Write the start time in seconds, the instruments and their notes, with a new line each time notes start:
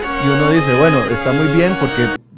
0.00 cello A#3 C#4, viola C#5, oboe F#5
0.54 cello C4 G#4, viola D#5, oboe G#5
1.08 cello C#4, viola C#5, oboe F5
1.63 cello A#3 C#4, oboe F#5
1.89 cello D#4